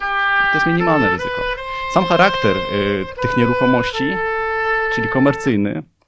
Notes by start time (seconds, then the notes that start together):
0.00 G4
0.79 A4
1.18 B4
1.56 C5
3.16 B4
3.93 A4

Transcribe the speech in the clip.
to jest minimalne ryzyko. Sam charakter y, tych nieruchomości, czyli komercyjny,